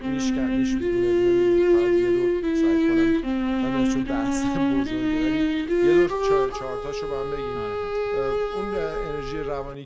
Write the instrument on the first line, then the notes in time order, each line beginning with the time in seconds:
viola
0.00 C4
0.80 F4
2.43 E4
3.23 C4
4.06 C#4
4.85 D#4
5.68 F4
6.09 G4
6.51 G#4